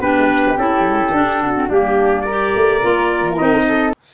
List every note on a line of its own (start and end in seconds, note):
0.00 0.56 B3
0.00 0.57 D4
0.00 1.42 G4
0.00 0.57 B4
0.57 1.11 C#4
0.57 1.12 E4
0.57 1.70 A4
1.11 1.68 D4
1.11 1.54 D4
1.42 1.69 F#4
1.54 1.68 C4
1.69 2.54 G3
1.69 2.27 A#3
1.69 2.25 D4
1.69 2.21 G4
2.21 3.65 A#4
2.21 3.33 D5
2.28 2.81 G4
2.54 2.82 A3
2.81 3.40 A#3
2.81 3.37 F4
3.37 3.93 C4
3.37 3.93 D#4
3.37 3.93 D#5
3.67 3.93 A4